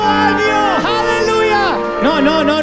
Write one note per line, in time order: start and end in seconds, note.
0.00 0.40 G3
0.00 0.41 D4
0.00 0.63 G4
0.00 0.43 A#4
0.41 0.85 C4
0.41 0.84 D#4
0.41 0.84 D#5
0.63 0.83 A4
0.83 1.28 A#3
0.83 2.12 F4
0.83 1.24 A#4
0.83 1.26 D5
1.24 1.72 A3
1.24 1.67 C5
1.24 1.70 C5
1.69 1.93 A#3
1.69 2.53 A#4
1.69 2.12 D5
1.93 2.09 A3
2.09 2.52 G3
2.09 2.53 G4
2.09 2.53 D#5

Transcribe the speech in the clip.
año. Aleluya. No, no, no,